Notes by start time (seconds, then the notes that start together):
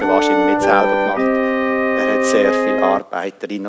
0.00 D4 A4 F#5
0.56 G3 B4 G5
1.13 C4 G4 C5 D#5
2.42 G#4